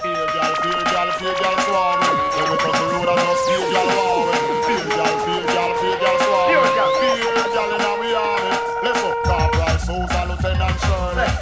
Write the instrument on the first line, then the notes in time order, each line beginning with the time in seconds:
saxophone
0.00 D#5
1.21 C#5
3.03 C5
3.59 A#4
4.83 G#4
5.40 A#4
5.98 C5
7.20 A#4